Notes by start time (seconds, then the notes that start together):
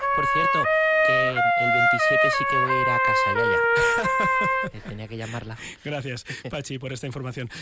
0.00 C#5
0.63 D#5
1.35 F5
1.99 D#5
2.32 C#5
2.68 C5
3.35 A#4
4.03 C5